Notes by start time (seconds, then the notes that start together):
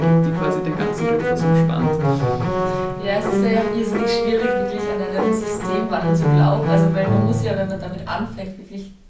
0.00 E3
0.35 F#3
0.78 G#3
0.99 A#3
1.20 B3
1.39 E3
1.82 D#3
2.01 C#3
2.21 B2
2.43 F#3
3.29 G3
3.53 G#3
3.97 A#3
4.39 B3
4.77 G#3
5.22 A3
5.41 G#3
5.62 F#3
6.02 E3
6.22 D3
6.64 E3
7.06 A2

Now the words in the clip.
gibt, die quasi den ganzen Globus umspannt. Ja, es ist ja auch irrsinnig schwierig, wirklich an einen Systemwandel zu glauben. Also, weil man muss ja, wenn man damit anfängt, wirklich